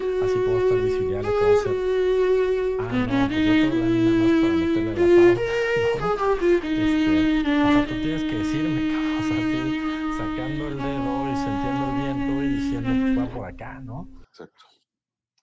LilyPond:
\new Staff \with { instrumentName = "viola" } { \time 4/4 \tempo 4 = 145 fis'2. gis'4 | fis'2. b8 cis'8 | dis'4 e'2. | f'4 ais'4. gis'8 g'8 f'8 |
dis'2 d'4 dis'4~ | dis'1~ | dis'2 cis'2~ | cis'2. c'4 | }